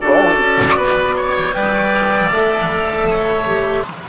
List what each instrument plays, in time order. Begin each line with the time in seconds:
0.00 bassoon D4, clarinet F#4, oboe A4, flute D5
0.40 bassoon C#4
0.76 bassoon B3, oboe B4
1.16 oboe C#5
1.53 bassoon G3, clarinet B4, oboe D5, flute G5
2.31 bassoon A3, clarinet A4, flute E5
3.10 oboe C#5
3.46 clarinet G4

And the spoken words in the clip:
rolling?